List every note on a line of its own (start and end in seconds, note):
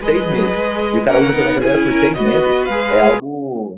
0.00 0.27 G#3
0.00 1.07 G#4
0.00 1.07 B4
0.00 1.07 D#5
0.27 0.53 F#3
0.54 1.08 G#3
1.07 1.33 A#3
1.07 1.32 C#4
1.07 1.59 A#4
1.07 1.60 F#5
1.32 1.60 B3
1.32 1.59 D#4
1.59 2.15 C#4
1.59 2.15 E4
1.59 1.86 G#4
1.59 2.13 G#5
1.90 2.14 A#4
2.13 2.68 B3
2.13 2.69 F#4
2.13 3.20 B4
2.13 2.65 D#5
2.65 3.20 G#3
2.65 3.20 G#4
2.65 3.18 F5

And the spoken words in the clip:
seis meses e o cara usa a tornozeleira por seis meses, é algo,